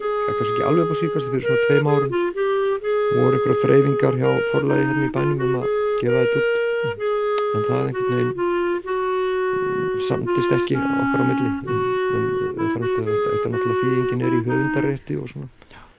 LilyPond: \new Staff \with { instrumentName = "clarinet" } { \time 4/4 \tempo 4 = 129 gis'2. ais'4 | gis'8 f'8 g'4 gis'2~ | gis'4 ais'4 dis'4 f'8 fis'8 | gis'4 ais'2 gis'4~ |
gis'4 fis'4 f'4 fis'4~ | fis'2 f'4 cis'4~ | cis'4 fis'2 e'8 fis'8 | gis'4 fis'4. e'8 dis'4 | }